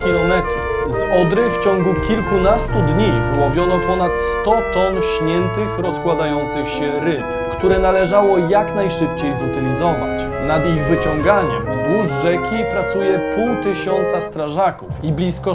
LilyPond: <<
  \new Staff \with { instrumentName = "trumpet" } { \time 4/4 \tempo 4 = 134 f''4 d''4 dis''4 d''4 | c''2 ais'2 | c''4 d''4 e''4 cis''4~ | cis''4 fis''2. |
gis''4 fis''2 gis''4~ | gis''2 fis''4 e''4 | dis''4 cis''4 dis''4 f''4~ | f''4 g''2 dis''4 | }
  \new Staff \with { instrumentName = "horn" } { \time 4/4 c''4 ais'4. a'8 ais'4~ | ais'4 a'4 f'2 | a'4 ais'2 a'4~ | a'1 |
b'4 cis''4 b'2~ | b'4. cis''8 dis''4 cis''4 | c''4 ais'4 gis'2 | cis''2 c''8 ais'8 c''4 | }
  \new Staff \with { instrumentName = "trombone" } { \time 4/4 f'2 dis'4 f'4 | g'4 f'8 dis'8 d'2 | f'2 g'4 e'4~ | e'4 d'2. |
e'2 dis'4 e'4~ | e'8 fis'8 gis'2.~ | gis'8 fis'8 f'4 dis'4 cis'8 f'8 | ais'2 gis'8 g'8 gis'4 | }
  \new Staff \with { instrumentName = "tuba" } { \time 4/4 a4 ais8 a8 g4 f4 | dis4 f4 ais,2 | f4 ais4 g4 a4 | a,4 d4 d'4 c'4 |
b4 a4 b4 e4~ | e4 e'4 c'4 cis'4 | gis4 ais4 c'4 cis'8 c'8 | ais4 dis'4 dis4 gis4 | }
>>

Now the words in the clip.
km. Z Odry w ciągu kilkunastu dni wyłowiono ponad 100 ton śniętych, rozkładających się ryb, które należało jak najszybciej zutylizować. Nad ich wyciąganiem wzdłuż rzeki pracuje pół tysiąca strażaków i blisko